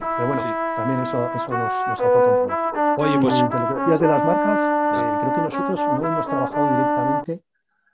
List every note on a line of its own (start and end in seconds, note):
0.00 1.50 E4
1.50 1.98 F#4
1.98 2.48 B3
2.48 2.73 E4
2.75 2.99 D4
2.99 3.24 C#4
3.29 3.50 D4
3.50 3.75 E4
3.75 4.00 C#4
4.01 5.50 D4
5.50 5.75 C#4
5.75 6.00 D4
6.02 6.26 E4
6.26 6.51 C#4
6.51 7.24 D4